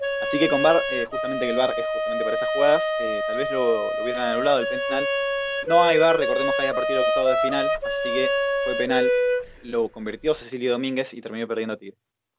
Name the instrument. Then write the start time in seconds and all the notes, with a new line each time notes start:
clarinet
0.00 C#5
1.11 D#5
4.58 C#5
5.66 B4
6.19 C#5
6.72 D#5
7.24 E5
7.50 D#5
7.82 C#5
8.88 B4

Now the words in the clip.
Así que con VAR, eh, justamente que el VAR es justamente para esas jugadas, eh, tal vez lo, lo, hubieran anulado el penal. No hay VAR, recordemos que hay a partir de octavo de final, así que fue penal, lo convirtió Cecilio Domínguez y terminó perdiendo Tigre.